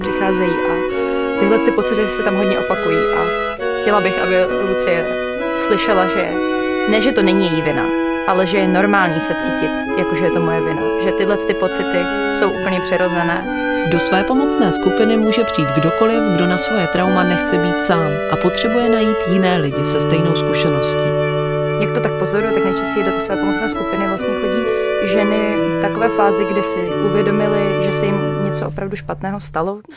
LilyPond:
<<
  \new Staff \with { instrumentName = "violin" } { \time 4/4 \tempo 4 = 67 b'4 cis''4 dis''4 e''4 | fis''4 dis''4 e''4 fis''4 | gis''1~ | gis''4 fis''4 a''4 g''4 |
fis''4 e''4 fis''4 g''8 fis''8 | e''2 d''2~ | d''4 e''4 fis''8 e''8 d''4~ | d''4 cis''4 d''2 | }
  \new Staff \with { instrumentName = "clarinet" } { \time 4/4 fis'4. e'8 b'2 | cis''4 b'4. ais'8 b'4~ | b'2 dis''4 gis'4 | cis''2. b'4 |
a'8 b'8 cis''4 d''2~ | d''4 cis''4 a'2~ | a'2. b'4~ | b'4 a'2. | }
  \new Staff \with { instrumentName = "clarinet" } { \time 4/4 dis'4 cis'4 fis'4 gis'4 | fis'2 e'4 fis'4 | e'2 dis'4 e'4~ | e'4 cis'4 fis'8 e'8 d'8 e'8 |
fis'8 g'8 a'2 d'4 | b'4 a'8 g'8 fis'2~ | fis'4 cis'4 d'8 e'8 fis'4 | e'2 fis'2 | }
  \new Staff \with { instrumentName = "tuba" } { \time 4/4 b4 ais4 b4 gis4 | ais4 b4 cis'4 dis'4 | e'4. dis'8 cis'8 c'8 cis'8 b8 | a4. gis8 fis4 b8 cis'8 |
d'4 a4 d'8 cis'8 b8 a8 | g4 a4 d2~ | d4 a4 d'8 cis'8 b8 a8 | g8 e8 a4 d2 | }
>>